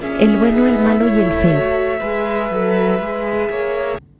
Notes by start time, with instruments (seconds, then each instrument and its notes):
0.00 viola C#4, cello C#4, violin G#4 E5
0.49 cello B3, viola D#4
0.99 cello A3, viola E4, violin C#5
1.48 viola F#4
2.00 cello G#3, viola G#4, violin B4
2.49 cello F#3, viola A4
2.99 cello G#3, viola G#4
3.49 cello A#3, violin C#5